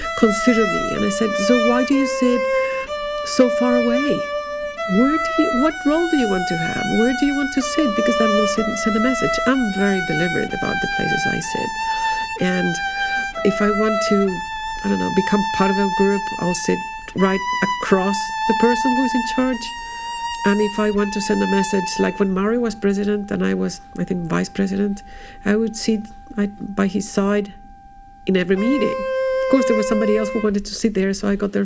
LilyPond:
\new Staff \with { instrumentName = "violin" } { \time 4/4 \tempo 4 = 63 e''4 d''4 c''4 d''4~ | d''4 e''4 fis''2 | d''4 e''4 fis''4 g''4 | a''4 g''4 e''4 a''4~ |
a''2 b''8. a''4~ a''16~ | a''8 ais''4. a''4. g''8~ | g''1~ | g''2 c''2 | }